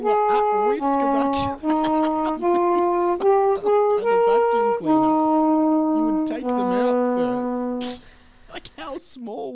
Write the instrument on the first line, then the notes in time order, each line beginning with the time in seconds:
saxophone
0.00 G#4
0.76 C#4
1.60 D#4
2.37 F4
3.18 G4
3.61 G#4
4.01 A#4
4.80 D#4
6.38 B3